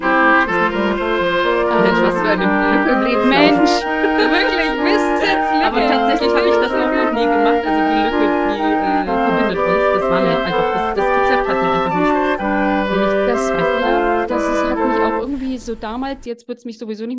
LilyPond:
<<
  \new Staff \with { instrumentName = "flute" } { \time 4/4 \tempo 4 = 126 c''2. d''4 | c''4 ais'4 dis''4 f''4 | g''2 gis''4 g''4 | f''4 d''4 dis''4 f''4 |
g''4 gis''4 g''4 f''8 dis''8 | d''4 e''4 fis''4 g''4 | a''2 g''4 d''4 | e''4 f''4 d''4 c''4 | }
  \new Staff \with { instrumentName = "oboe" } { \time 4/4 g'4 a'8 ais'8 c''4. ais'8~ | ais'8 a'8 g'4. c''8 ais'4~ | ais'1 | c''4 ais'4. a'8 ais'4~ |
ais'2. c''4 | d''4 c''2 d''4 | e''4 d''8 c''8 b'2 | c''2 b'4 a'4 | }
  \new Staff \with { instrumentName = "clarinet" } { \time 4/4 e'4 f'2.~ | f'8 dis'8 d'4 c'8 gis'8 g'8 f'8 | dis'2 f'4 dis'4 | c'4 f'4 dis'4 d'4 |
dis'4 f'4 dis'8 d'8 c'4 | g'2 a'4 g'4~ | g'4 fis'4 d'4 g'4~ | g'4 f'4 e'2 | }
  \new Staff \with { instrumentName = "bassoon" } { \time 4/4 c'4 f8 g8 a8 f8 ais4 | f4 g4 c'4 d'4 | dis'2 d'4 dis'4 | a4 ais4 c'4 ais4 |
dis'4 d'4 dis'4 a4 | b4 c'4 b8 a8 b4 | c'4 d'4 g2 | c'8 b8 a4 gis4 a4 | }
>>